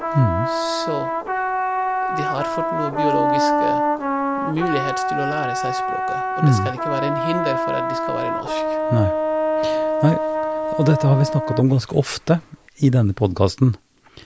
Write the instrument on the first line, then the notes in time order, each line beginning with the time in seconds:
trombone
0.00 E4
1.27 F#4
2.37 E4
2.94 D4
3.99 C#4
4.60 F#4
6.77 E4
8.46 D#4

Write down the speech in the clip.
Mm. Så de har fått noe biologiske mulighet til å lære seg språket. Og det Mm. skal ikke være en hinder for at de skal være norsk. Nei. Nei. Og dette har vi snakket om ganske ofte i denne podkasten.